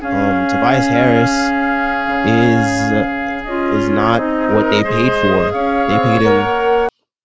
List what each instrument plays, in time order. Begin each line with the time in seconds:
0.00 clarinet C#4, bassoon C#4, oboe G#4, flute F5
2.07 bassoon C#3
3.43 bassoon C#4, clarinet F4, flute D#5
3.81 flute C#5
4.15 bassoon C4, clarinet D#4, flute D#5
4.49 oboe A#4
4.82 bassoon G#3, clarinet G#4, oboe C5
5.51 bassoon C#4, oboe C#5, flute F5
5.87 bassoon C4
6.22 bassoon A#3, clarinet A#4, flute F#5